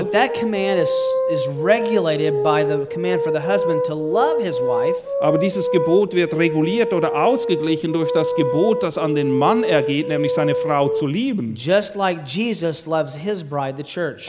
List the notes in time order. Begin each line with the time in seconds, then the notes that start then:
0.00 G#4
0.26 A#4
0.52 C5
1.55 A#4
2.06 G#4
2.87 A#4
3.40 B4
3.96 A#4
4.47 B4
5.03 C#5
5.51 B4
6.05 A#4
7.86 B4
8.93 A4
9.99 B4
10.81 A4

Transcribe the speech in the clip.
But that command is, is regulated by the command for the husband to love his wife Aber dieses Gebot wird reguliert oder ausgeglichen durch das Gebot, das an den Mann ergeht, nämlich seine Frau zu lieben. just like Jesus loves his bride, the church.